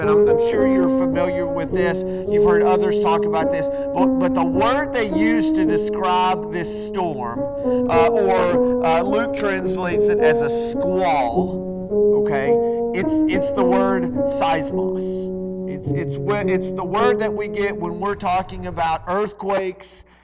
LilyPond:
\new Staff \with { instrumentName = "tuba" } { \time 4/4 \tempo 4 = 106 gis8 ais8 c'4 cis'4 fis4 | gis2 cis'4 c'4 | cis'4 dis'4 gis2~ | gis4 cis'8 b8 ais4 b4 |
cis'4 fis8 gis8 ais4 cis'4 | fis4 gis4 ais4 dis'8 cis'8 | b4 cis'4 fis2 | cis4 fis4 gis2 | }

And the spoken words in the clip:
And I'm, I'm sure you're familiar with this. You've heard others talk about this. But, but the word they use to describe this storm, uh, or uh, Luke translates it as a squall, okay, it's, it's the word seismos. It's, it's, it's the word that we get when we're talking about earthquakes